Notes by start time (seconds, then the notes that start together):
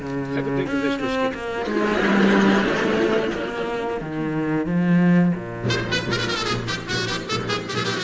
0.00 C#3
0.66 C#4
0.99 C4
1.34 A#3
1.65 G#3
1.99 G3
2.65 A3
3.34 A#3
4.01 D#3
4.65 F3
5.35 A#2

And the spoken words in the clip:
Have a drink of this whiskey.